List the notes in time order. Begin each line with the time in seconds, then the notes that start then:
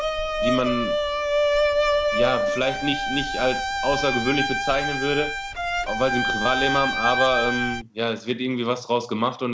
0.00 D#5
0.65 D5
2.60 G5
5.55 F5
5.86 G5